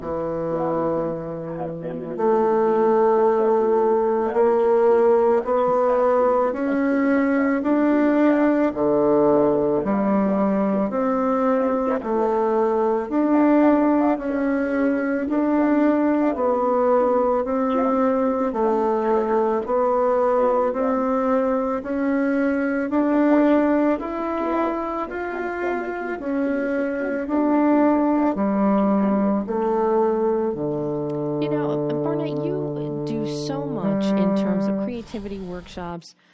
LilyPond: \new Staff \with { instrumentName = "bassoon" } { \time 4/4 \tempo 4 = 55 e2 a2 | ais4 b4 cis'4 d'4 | d4 g4 c'4 a4 | d'4 cis'4 d'4 b4 |
c'4 a4 b4 c'4 | cis'4 d'4 e'4 f'4 | cis'4 d'4 g4 a4 | d2. g4 | }